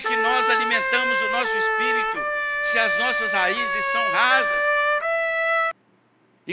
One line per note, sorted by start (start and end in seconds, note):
0.04 0.71 A4
0.71 1.43 C5
1.43 2.14 A4
2.15 3.56 D5
3.56 4.27 C#5
4.29 5.00 D5
5.01 5.71 E5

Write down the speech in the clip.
que nós alimentamos o nosso espírito se as nossas raízes são rasas? E